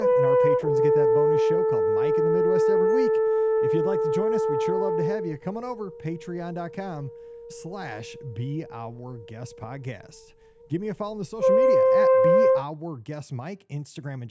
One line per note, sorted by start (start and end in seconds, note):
0.00 0.60 B4
0.63 5.40 A4
5.40 11.40 A#4
11.40 12.60 C5